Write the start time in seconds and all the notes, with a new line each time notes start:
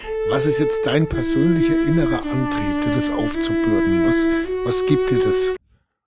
0.03 A4
1.12 E4
2.23 D4
3.34 E4
4.44 F#4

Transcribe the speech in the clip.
Was ist jetzt dein persönlicher innerer Antrieb, dir das aufzubürden? Was, was gibt dir das?